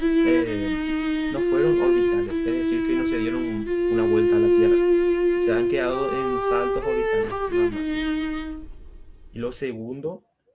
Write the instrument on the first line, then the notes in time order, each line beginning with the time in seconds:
viola
0.00 E4
0.46 D#4
1.36 F4
2.30 E4
3.65 F4
5.92 G4
6.82 A4
7.30 G4
7.51 F4
7.71 D#4